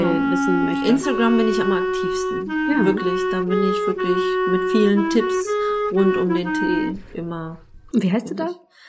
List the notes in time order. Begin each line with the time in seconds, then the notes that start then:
0.00 C#4
1.00 F#4
2.46 D#4
2.95 F#4
3.47 G#4
3.95 F#4
4.93 E4
5.18 F#4
5.44 G#4
5.94 F#4
6.26 E4
6.42 D#4